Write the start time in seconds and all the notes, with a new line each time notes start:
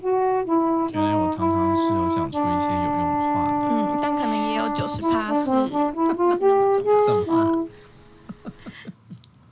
0.00 F#4
0.44 E4
0.90 D#4
1.36 E4
2.29 D4
4.99 E4
5.25 D4
5.45 C4
5.70 D4
5.93 E4
6.15 F4
6.37 G4
6.82 G#4
7.23 E4